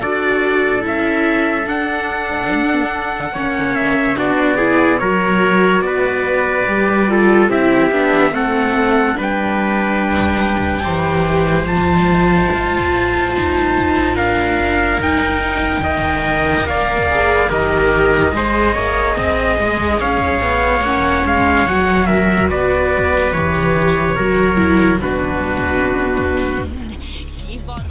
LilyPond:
<<
  \new Staff \with { instrumentName = "trumpet" } { \time 4/4 \tempo 4 = 72 d''4 e''4 fis''2~ | fis''8 e''8 d''4 cis''4 d''4~ | d''4 e''4 fis''4 g''4~ | g''2 a''2~ |
a''4 f''4 g''2 | f''4 dis''2. | f''4 fis''8 f''8 fis''8 e''8 d''4 | cis''2 b'2 | }
  \new Staff \with { instrumentName = "trumpet" } { \time 4/4 a'1 | cis''4 fis'8 gis'8 ais'4 b'4~ | b'8 a'8 g'4 a'4 b'4~ | b'4 c''2.~ |
c''4 ais'2 dis''4 | d''4 ais'4 c''8 cis''8 dis''4 | cis''2~ cis''8 ais'8 b'4~ | b'4 ais'4 fis'2 | }
  \new Staff \with { instrumentName = "viola" } { \time 4/4 fis'4 e'4 d'2 | cis'4 d'8 e'8 fis'2 | g'8 f'8 e'8 d'8 c'4 d'4~ | d'4 g'4 f'2~ |
f'2 dis'4 ais'4~ | ais'8 gis'8 g'4 gis'2~ | gis'4 cis'4 fis'2 | g'4 fis'8 e'8 d'2 | }
  \new Staff \with { instrumentName = "cello" } { \time 4/4 d'4 cis'4 d'2 | ais4 b4 fis4 b4 | g4 c'8 b8 a4 g4~ | g4 e4 f4 f'4 |
dis'4 d'4 dis'4 dis4 | ais4 dis4 gis8 ais8 c'8 gis8 | cis'8 b8 ais8 gis8 fis4 b4 | e4 fis4 b,2 | }
>>